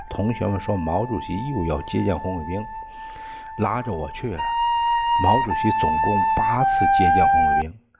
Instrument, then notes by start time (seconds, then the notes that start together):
flute
0.00 A5
4.36 A#5
5.48 A5
6.58 G5